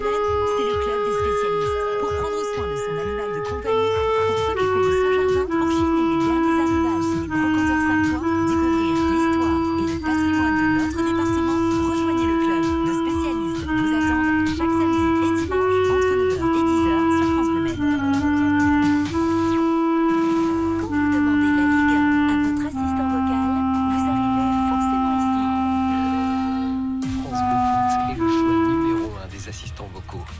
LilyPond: \new Staff \with { instrumentName = "clarinet" } { \time 4/4 \tempo 4 = 66 gis'1 | a'4 fis'4 e'2 | dis'4 e'2 dis'4 | e'2. dis'4 |
e'4 fis'4 e'4. d'16 cis'16 | d'4 e'2 d'4~ | d'4 c'2.~ | c'2 b4 e'4 | }